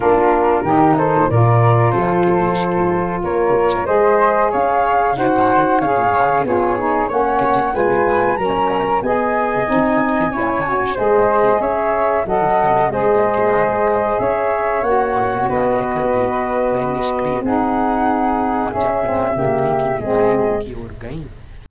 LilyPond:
<<
  \new Staff \with { instrumentName = "flute" } { \time 4/4 \tempo 4 = 93 ais'4. c''8 d''4 c''4~ | c''4 cis''4 dis''4 f''4 | fis''4 f''4 cis''4 fis''4 | gis''4 ais''4 gis''2~ |
gis''4 dis''4 e''4 fis''4 | dis''2 e''4 fis''4 | dis''2. fis''4~ | fis''4 e''2 dis''4 | }
  \new Staff \with { instrumentName = "flute" } { \time 4/4 f'4 g'8 a'8 ais'4 a'4~ | a'4 ais'4 c''4 cis''4 | c''4 cis''4 gis'4 cis''4 | b'4 ais'4 dis''2 |
cis''4 c''4 cis''4 dis''4 | c''2 cis''2 | b'2. gis'4~ | gis'2 g'4 gis'4 | }
  \new Staff \with { instrumentName = "saxophone" } { \time 4/4 d'4 dis'4 f'2~ | f'2 gis'2 | fis'4 gis'4 f'8 dis'8 cis'4 | f'4 cis'4 gis'4 dis'4 |
e'8 fis'8 gis'2 a'4 | gis'2. fis'4~ | fis'2. dis'4~ | dis'4 cis'8 c'8 ais4 c'4 | }
  \new Staff \with { instrumentName = "tuba" } { \time 4/4 ais4 dis4 ais,4 f4~ | f4 ais4 gis4 cis'4 | dis'4 cis'4 b4 ais4 | gis4 fis4 b4 c'4 |
cis'4 gis4 cis'4 fis4 | gis2 cis'4 ais4 | b2. c'4~ | c'4 cis'4 cis4 gis4 | }
>>